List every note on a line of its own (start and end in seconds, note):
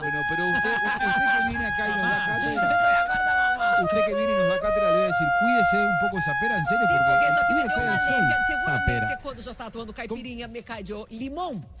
0.00 0.98 G#5
0.98 1.49 G5
1.53 2.55 G#5
2.55 3.06 F5
3.06 3.57 F#5
3.58 3.83 F5
3.83 4.08 D#5
4.10 4.61 C#5
4.61 5.08 D#5
5.08 6.11 F5
6.14 6.65 G#5
6.65 7.65 F5
7.65 9.19 F#5